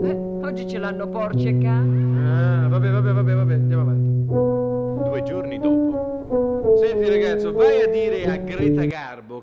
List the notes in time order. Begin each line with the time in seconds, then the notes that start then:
0.00 F#3
1.32 B2
4.31 B3
4.96 C#4
5.60 D4
5.91 C#4
6.30 B3
6.63 A3
6.90 G#3
7.54 A3
8.24 F#3
8.58 D3